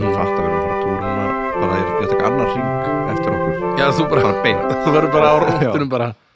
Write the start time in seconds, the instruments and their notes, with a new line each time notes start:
0.00 tuba G3, saxophone G4, flute B4 D5
1.01 tuba C4, flute C5 E5
1.51 tuba F3, saxophone A4, flute D5
1.92 tuba A3
2.04 tuba G3, saxophone G4, flute B4
2.55 tuba C3, flute C5 E5
2.83 tuba D3
3.07 tuba E3, flute C5
3.56 tuba F3, saxophone A4, flute D5
4.09 tuba G3, saxophone G4, flute B4
4.60 tuba C4, flute C5 E5
5.11 tuba B3, saxophone A4, flute F#5
5.37 tuba A3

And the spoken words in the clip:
er að fatta að við erum að fara að túra núna bara ég er, ég er taka annar ring eftir okkur Já, þú bara, Bara beint. Þú verður bara á Já. rúndunum bara